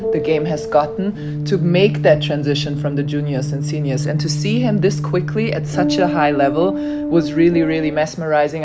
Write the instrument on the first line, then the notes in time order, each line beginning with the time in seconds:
tuba
0.00 A3
1.13 D3
5.73 D4
7.52 C#4